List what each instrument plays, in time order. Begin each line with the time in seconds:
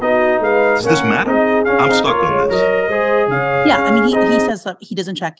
0.00 tuba B3, trombone D#4, horn F#4, trumpet D#5
0.39 tuba G#3, horn B4, trumpet F5
0.80 tuba A#3, trombone C#4, horn A#4, trumpet F#5
1.24 tuba C4, trombone D#4, horn G#4, trumpet D#5
1.64 trombone C#4, tuba C#4, trumpet F5
1.85 tuba C4, trombone D#4
2.04 tuba A#3, trombone F4, horn A#4, trumpet C#5
2.25 tuba G#3, horn C#5
2.49 tuba F#3, trombone A#4, trumpet D#5
2.88 tuba G#3, trombone G#4, horn C5
3.27 tuba C#3, horn C#5, trumpet F5
3.70 tuba C#4, trombone C#4, horn G#4
4.10 tuba C4, trombone D#4, trumpet D#5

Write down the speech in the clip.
Does this matter? I'm stuck on this. Yeah, I mean, he he says that he doesn't check.